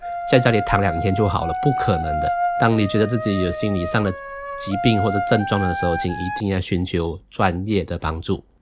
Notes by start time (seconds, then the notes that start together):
0.00 F5
1.36 F#5
2.03 F5
2.69 D#5
4.04 C#5
4.71 F5
5.38 G5
6.07 G#5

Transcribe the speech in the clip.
在家里躺两天就好了，不可能的。当你觉得自己有心理上的疾病或者症状的时候，请一定要寻求专业的帮助。